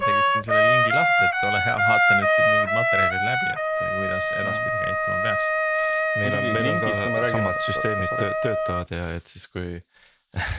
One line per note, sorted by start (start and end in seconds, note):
0.00 0.44 C#5
0.47 0.89 D#5
0.89 1.32 F5
1.32 1.76 F#5
1.77 2.21 F5
2.21 2.65 D#5
2.66 3.10 E5
3.10 3.55 F#5
3.55 8.86 D#5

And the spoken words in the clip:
tegid siin selle lingi lahti, et ole hea, vaata nüüd siin mingid materjalid läbi, et kuidas edaspidi käituma peaks. meil on, meil on ka samad süsteemid töötavad ja et siis kui